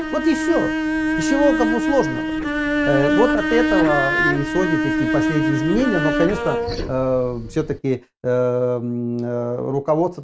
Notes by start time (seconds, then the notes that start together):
0.00 D#4
2.42 D4
3.38 D#4
3.87 F4
4.34 D#4
5.81 D4
6.30 A#3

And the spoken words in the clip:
Вот и все. Ничего как бы сложного. Э, вот от этого и исходят эти последние изменения, но, конечно, э, все-таки э, руководство